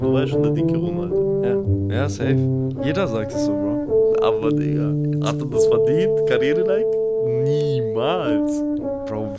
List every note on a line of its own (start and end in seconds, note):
0.00 0.27 C3
0.31 0.56 D3
0.56 0.81 E3
0.81 1.09 F3
1.09 1.64 G3
1.64 2.19 G2
2.19 2.74 C3
2.77 3.32 C#4
3.32 3.87 D4
3.88 4.40 A3
4.40 5.50 D3
5.52 8.24 A3
8.24 8.79 D4
8.82 9.37 C#4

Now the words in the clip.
du weißt schon, der dicke Ronaldo. ja, safe. Jeder sagt es so, Bro. Aber Digga, hat er das verdient? Karriere-like? Niemals. Bro,